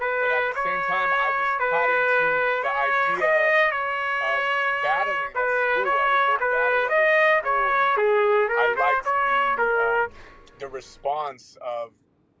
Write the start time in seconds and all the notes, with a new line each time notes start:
0.00 B4
0.55 C#5
1.59 B4
2.63 C#5
3.20 D#5
3.71 C#5
5.35 B4
5.84 C#5
6.40 B4
6.88 D#5
7.44 C#5
7.97 G#4
8.48 A#4
8.76 C5
9.05 C#5
9.57 A#4